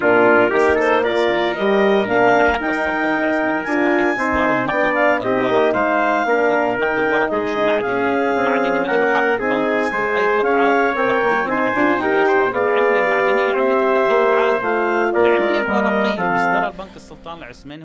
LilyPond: <<
  \new Staff \with { instrumentName = "clarinet" } { \time 4/4 \tempo 4 = 115 ais'4. c''8 d''4 dis''4 | f''4 g''2 gis''4~ | gis''4 g''8 f''8 dis''4 f''4~ | f''4 g''4 dis''4 f''4~ |
f''4 fis''4 gis''2 | f''4 g''4 gis''4 g''4 | f''2 e''2 | f''4 d''4 dis''4 f''4 | }
  \new Staff \with { instrumentName = "trumpet" } { \time 4/4 f'4 g'8 a'8 ais'2~ | ais'1 | c''4 d''4 g'4 c''4 | ais'2 gis'2~ |
gis'4 ais'4 gis'4 c''4 | cis''2 c''4 ais'8 c''8 | d''2 c''2~ | c''4 ais'2 a'4 | }
  \new Staff \with { instrumentName = "horn" } { \time 4/4 d'4 dis'4 f'4 g'4 | d'4 dis'2 f'4 | dis'4 d'4 dis'2 | d'4 dis'2 cis'4~ |
cis'2 dis'4 gis'4~ | gis'4 ais'4 dis'8 f'8 g'4 | gis'4 g'2. | f'2 ais4 c'4 | }
  \new Staff \with { instrumentName = "bassoon" } { \time 4/4 ais,4 ais2 g4 | ais4 dis'2 d'4 | c'4 b4 c'8 ais8 gis4 | ais4 dis4 gis4 cis'4 |
c'4 ais4 c'4 gis4 | cis'4 c'8 ais8 c'8 d'8 dis'4 | b2 c'4 ais4 | a4 ais8 gis8 g4 f4 | }
>>